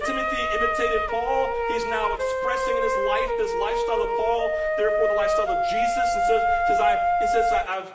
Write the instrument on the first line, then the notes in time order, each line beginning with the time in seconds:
flute
0.00 D#5
1.08 A#4
2.18 C5
3.27 A#4
4.36 D#5
5.45 F5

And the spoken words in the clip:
Timothy imitated Paul. He's now expressing in his life this lifestyle of Paul, therefore the lifestyle of Jesus. And says, says I, it says, I've,